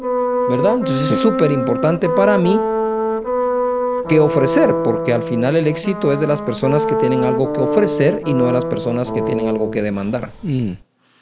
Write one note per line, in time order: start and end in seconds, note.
0.00 0.79 B3
0.79 1.99 C4
2.02 2.41 B3
2.41 3.21 A3
3.23 4.03 B3
4.04 5.82 E3
5.82 6.60 G#3
6.60 7.40 A3
7.40 8.20 D3
8.21 9.01 E3
9.02 9.82 A2